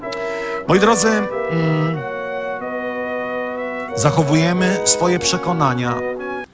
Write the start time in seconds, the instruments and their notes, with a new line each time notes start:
0.00 tuba C#4, trombone E4, horn A#4, trumpet E5
0.64 tuba B3, trombone F#4, horn B4, trumpet D5
1.29 tuba A#3, trombone G4, trumpet E5
1.92 trombone F#4, horn C#5, trumpet F#5
2.59 tuba B3, horn B4, trumpet D#5
3.57 trumpet E5
3.88 tuba A#3, horn C#5, trumpet F#5
4.23 trombone E4
4.51 tuba G#3, trombone D#4, horn B4
5.16 tuba A#3, trombone C#4, horn F#4
5.82 trombone B3, tuba B3, trumpet D#5
6.17 trombone C#4, trumpet G#5